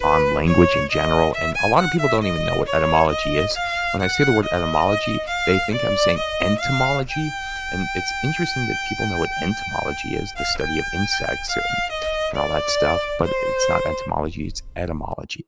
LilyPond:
\new Staff \with { instrumentName = "violin" } { \time 4/4 \tempo 4 = 136 b'4 cis''4 dis''4 e''8 gis''8 | fis''8 e''8 dis''4 cis''4 dis''4 | f''4 fis''4 dis''2 | f''4 d''4 dis''4 f''4 |
g''1~ | g''2.~ g''8 f''8 | g''2 f''4 dis''4 | d''2 c''2 | }